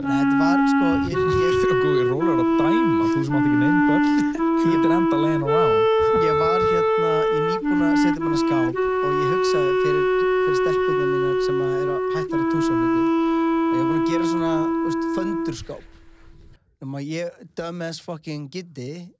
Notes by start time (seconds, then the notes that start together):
0.00 C#4
1.11 F#4
2.16 E4
3.26 D4
4.35 E4
5.44 A4
7.61 D4
8.17 E4
8.72 F#4
12.28 E4